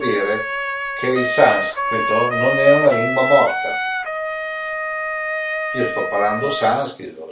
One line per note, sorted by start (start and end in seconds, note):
0.00 1.14 C#5
1.14 1.72 D#5
1.75 2.30 C#5
2.30 2.87 D#5
2.90 3.46 E5
3.46 4.04 F#5
4.05 6.77 D#5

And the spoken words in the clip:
dire che il sanscrito non è una lingua morta. Io sto parlando sanscrito,